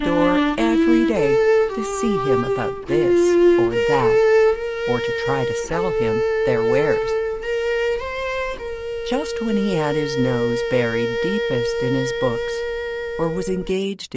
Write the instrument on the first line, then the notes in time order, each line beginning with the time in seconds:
viola
0.00 D4
0.57 E4
1.15 A4
1.69 G4
2.88 F4
3.72 A#4
4.00 A4
4.55 A#4
5.72 A4
7.43 A#4
8.00 C5
8.59 A#4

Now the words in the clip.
door every day to see him about this or that, or to try to sell him their wares. just when he had his nose buried deepest in his books, or was engaged